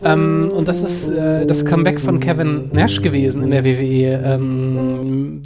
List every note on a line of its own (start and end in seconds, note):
0.01 0.66 G3
0.66 1.00 F3
1.01 1.35 D#3
1.37 2.01 D3
2.01 2.68 C3
2.72 3.38 G2
3.38 4.73 C3
4.75 5.03 C4